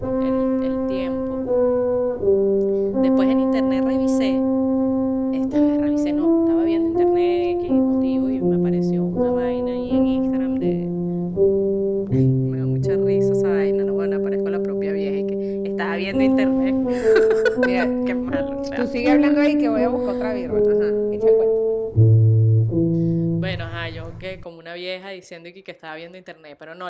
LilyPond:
\new Staff \with { instrumentName = "tuba" } { \time 4/4 \tempo 4 = 82 c'2 b4 g4 | c'2.~ c'8 d'8~ | d'8 e'4 f'4 c'4 f8~ | f8 b4 c'4 f4 g8~ |
g8 c4 g2~ g8~ | g2 c'4 b16 a8. | b4 cis'4 d'4 b4 | gis4 a4 a,4 e4 | }